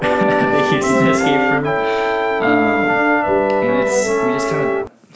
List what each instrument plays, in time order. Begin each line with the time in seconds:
0.00 tuba B3, trombone D4, horn G4, trumpet D5
0.79 trombone C4, tuba C4, trumpet E5
1.19 trombone D4, trumpet F5
1.62 tuba C#4, trombone E4, horn A4, trumpet G5
2.42 tuba D4, trumpet F5
2.86 trombone D4
3.22 tuba G3, horn B4, trumpet E5
3.65 trombone C#4
3.88 trombone B3
4.02 tuba A3, trombone C#4, horn A4
4.46 horn G4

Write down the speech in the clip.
at the Houston Escape Room, um, and it's we just kind of